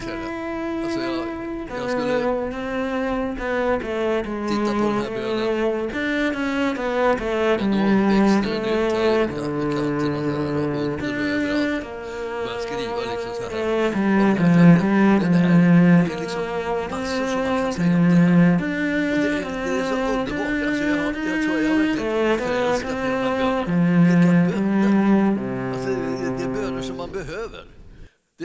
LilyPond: \new Staff \with { instrumentName = "cello" } { \time 4/4 \tempo 4 = 71 e'2 b4 c'4 | b8 a8 gis4 a4 d'8 cis'8 | b8 a8 g4 a4 d4~ | d4 d'4 ais2 |
a8 g8 f8 g8 f4 ais4 | c'4 f4 d'4 c'4 | d'4 dis'4 a8 b8 c'4 | f4 g4 c2 | }